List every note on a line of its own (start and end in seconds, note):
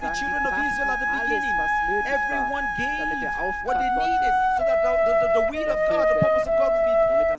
0.00 3.66 G#5
3.66 4.58 F#5
4.58 5.50 E5
5.53 6.45 D#5
6.45 7.35 E5